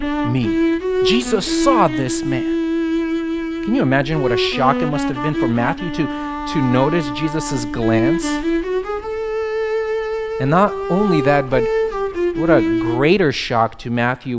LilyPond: \new Staff \with { instrumentName = "viola" } { \time 4/4 \tempo 4 = 146 d'4 e'4 fis'4 b8 e'8~ | e'8 dis'8 e'2.~ | e'2 fis'4 b4 | cis'8 d'8 e'8 cis'8 d'2~ |
d'2. e'4 | d'8 e'8 fis'8 gis'8 a'2~ | a'2 g'2 | a'4 g'8 f'8 e'2 | }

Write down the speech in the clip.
me. Jesus saw this man. Can you imagine what a shock it must have been for Matthew to, to notice Jesus' glance? And not only that, but what a greater shock to Matthew